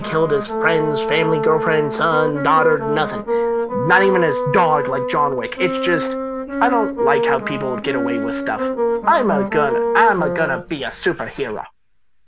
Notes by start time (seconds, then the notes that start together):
0.00 G#3
0.47 A3
2.08 B3
2.33 C#4
2.53 B3
2.79 A3
3.00 G#3
3.25 A#3
3.67 B3
5.56 C4
6.47 C#4
6.96 A#3
7.38 G#3
7.82 C#4
8.56 C4
8.75 A#3
9.02 G#3
9.26 G3
9.49 A3
9.67 A#3
10.17 F3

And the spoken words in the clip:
killed his friends, family, girlfriend, son, daughter, nothing. Not even his dog like John Wick. It's just I don't like how people get away with stuff. I'm a gonna I'm a gonna be a superhero.